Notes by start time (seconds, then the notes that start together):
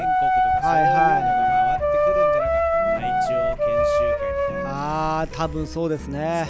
0.00 F#5
0.60 G5
1.19 F#5
1.79 D5
2.39 E5
2.99 F#5
3.25 E5
3.58 D5
4.17 C#5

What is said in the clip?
全国とか、はいはい。そういうのが回ってくるんじゃなか会長研修会みたいな。あー多分そうですね。